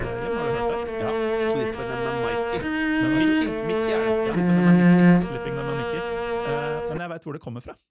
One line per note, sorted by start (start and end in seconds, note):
0.02 0.86 A#3
0.86 1.73 A3
1.74 2.60 A#3
2.61 3.46 D#4
3.46 4.33 A3
4.35 5.21 F3
5.21 6.95 A#3